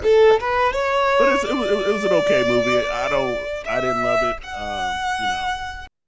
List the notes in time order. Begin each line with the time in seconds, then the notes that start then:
0.03 A4
0.40 B4
0.73 C#5
1.44 D5
3.65 E5
4.43 F#5